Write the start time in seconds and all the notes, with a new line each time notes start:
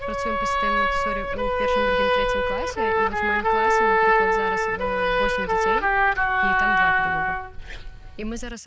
0.00 C#5
1.36 B4
2.76 A4
3.11 G#4
3.43 A4
4.79 B4
5.47 A4
5.81 G4
6.15 F#4